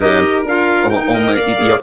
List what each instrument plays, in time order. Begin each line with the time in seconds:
0.00 tuba D#4, clarinet G4, violin A#4, trumpet D#5
0.44 tuba D4, clarinet F4, trumpet F5
0.89 tuba D#4, clarinet D#4, trumpet G5
1.11 clarinet A#4, violin D#5
1.33 tuba A#3, violin D5, trumpet F5
1.58 clarinet G#4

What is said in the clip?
eh, om jag